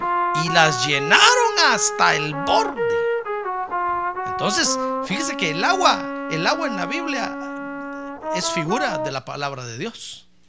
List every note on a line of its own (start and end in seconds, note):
0.00 0.46 F4
0.46 0.91 F#4
0.91 2.30 G#4
2.31 2.76 C#4
2.76 3.22 A#4
3.25 3.44 G#4
3.44 3.67 F#4
3.70 4.15 F4
4.15 4.61 F#4
4.63 5.09 C4
5.09 8.21 C#4
8.21 8.41 D#4
8.41 8.65 E4
8.68 8.88 F#4
8.88 9.12 D#4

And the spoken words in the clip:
Y las llenaron hasta el borde. Entonces, fíjese que el agua, el agua en la Biblia es figura de la palabra de Dios.